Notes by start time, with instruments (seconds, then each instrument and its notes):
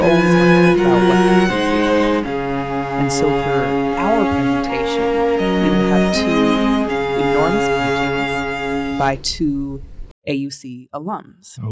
0.00 cello F3, viola F4, violin B4 G#5
0.76 cello F#3, violin A#4 F#5
1.48 cello G#3, viola D#4, violin C5
2.22 cello C#3, viola C#4, violin G#4 F5
3.92 cello C#4
4.67 cello A#3, violin A#4
5.38 cello F#3, violin D#5
6.12 cello G#3, viola C4, violin G#4
6.87 cello C#3, viola C#4, violin F5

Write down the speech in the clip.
always want to think about what that's going to be. And so for our presentation, we will have two enormous paintings by two AUC alums,